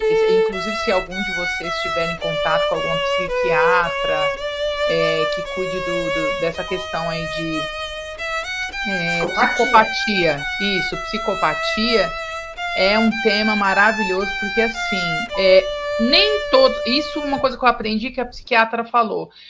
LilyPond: \new Staff \with { instrumentName = "violin" } { \time 4/4 \tempo 4 = 110 a'4 e''4 fis''4 e''4 | d''4 cis''4 b'4 cis''4 | d''2 cis''2 | dis''2. e''8 fis''8 |
g''4 fis''4 g''4 fis''4 | e''2. f''4 | g''4 a''4 g''4 f''4 | d''1 | }